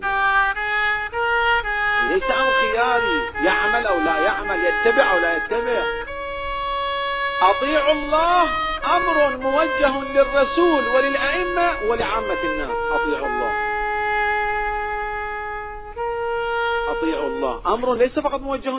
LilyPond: \new Staff \with { instrumentName = "oboe" } { \time 4/4 \tempo 4 = 109 g'4 gis'4 ais'4 gis'4 | c''4 ais'4 gis'4 g'4 | gis'2 ais'4 cis''4~ | cis''2. dis''4 |
cis''4 c''4 cis''2~ | cis''2 c''4 ais'4 | gis'1~ | gis'4 ais'2. | }